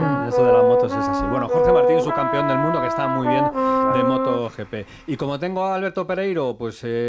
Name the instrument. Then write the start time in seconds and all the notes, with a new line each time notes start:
trombone
0.00 C#4
0.29 B3
0.87 C#4
1.47 B3
2.08 E4
3.23 D4
3.52 C4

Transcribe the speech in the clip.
Hmm. Esto de las motos es así. Bueno, Jorge Martín, su campeón del mundo, que está muy bien de MotoGP. Y como tengo a Alberto Pereiro, pues